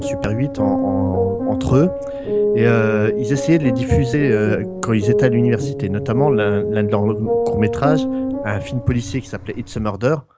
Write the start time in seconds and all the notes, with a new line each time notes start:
0.00 C#4
0.56 C4
1.13 A#3
1.39 C4
1.68 C#4
2.25 G#3
3.34 C#4
3.63 C4
3.88 A#3
4.20 G#3
4.43 F#3
5.00 G#3
5.59 C#3
6.11 G#3
7.25 A#3
7.81 C4
8.32 C#4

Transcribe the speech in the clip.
Super 8 en, en- entre eux. Et euh, ils essayaient de les diffuser euh, quand ils étaient à l'université. Notamment, l'un de leurs courts-métrages, un film policier qui s'appelait It's a Murder,